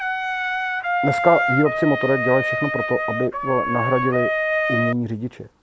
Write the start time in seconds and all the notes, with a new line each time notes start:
0.00 F#5
0.83 F5
1.64 D#5
3.32 C#5
4.11 D#5